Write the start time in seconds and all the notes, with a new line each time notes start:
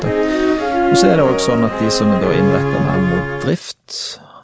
0.00 C4 D#4 G#4 D#5
0.30 F#4
0.57 C#4 G#4 F5
0.73 F4
1.14 F#3 A#4 D#5
1.68 G#3 C4 G#4
2.24 C#3 F4 C#5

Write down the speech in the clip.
da. Og så er det òg sånn at de som er da innretta mer mot drift,